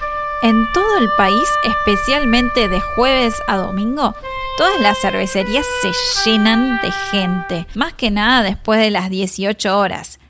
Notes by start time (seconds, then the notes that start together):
0.00 D5
4.22 C5
5.38 B4
6.14 G4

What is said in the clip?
en todo el país, especialmente de jueves a domingo, todas las cervecerías se llenan de gente, más que nada después de las 18 horas,